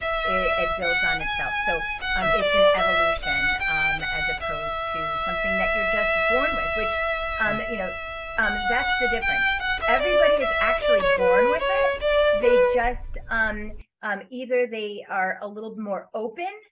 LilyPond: \new Staff \with { instrumentName = "violin" } { \time 4/4 \tempo 4 = 150 e''2 fis''4 gis''4~ | gis''4 fis''8 e''8 d''4 e''4 | fis''4 g''4 fis''4 e''4~ | e''1~ |
e''1~ | e''4 fis''2 g''4 | fis''8 e''8 d''4 e''4 d''8 cis''8 | b'4 cis''4 d''4 b'4 | }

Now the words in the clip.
it, it builds on itself so um, it's an evolution um, as opposed to something that you're just born with which um, you know um, that's the difference everybody is actually born with it they just either they are a little more open